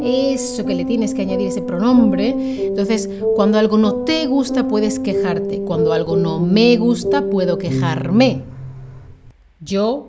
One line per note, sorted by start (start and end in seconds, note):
0.00 0.63 B3
0.63 1.27 C4
1.27 1.91 B3
1.94 2.56 C4
2.56 3.19 G3
3.19 3.83 A3
3.83 4.47 B3
4.48 5.09 C4
5.09 5.73 G3
5.73 6.05 A3
6.09 6.37 G3
6.37 7.01 F3
7.03 7.67 G3
7.67 8.31 C3